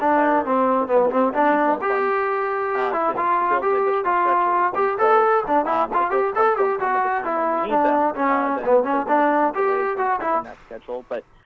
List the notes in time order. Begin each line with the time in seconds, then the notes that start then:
0.00 D4
0.45 C4
0.87 B3
1.10 C4
1.33 D4
1.81 G4
2.92 E4
3.16 F4
3.61 G4
4.04 F4
4.75 G4
4.98 A4
5.47 D4
5.65 E4
5.93 F4
6.10 G4
6.35 A4
6.56 G4
6.79 F#4
7.24 E4
7.69 D4
8.15 C#4
8.65 B3
8.83 C#4
9.08 D4
9.54 G4
9.97 F#4
10.20 E4